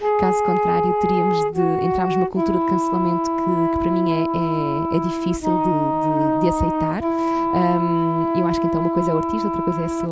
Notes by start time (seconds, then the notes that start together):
0.00 G#4
1.51 F#4
2.31 E4
5.39 D#4
6.96 E4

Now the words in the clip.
caso contrário, teríamos de entrarmos numa cultura de cancelamento que, que para mim é, é, é difícil de, de, de aceitar. Um, eu acho que então uma coisa é o artista, outra coisa é a sua